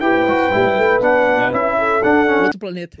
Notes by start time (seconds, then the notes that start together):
0.00 E4 G4 B4 G5
0.28 F#4
0.51 G3 E4
0.77 A3
1.00 B3 D4 F#5
1.51 C#4 E4 E5
1.78 A4
2.03 D4 F#5
2.26 C#4